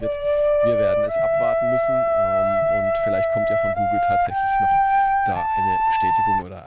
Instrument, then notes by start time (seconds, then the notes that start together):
flute
0.00 D5
1.07 E5
3.74 F5
4.29 G5
5.34 A5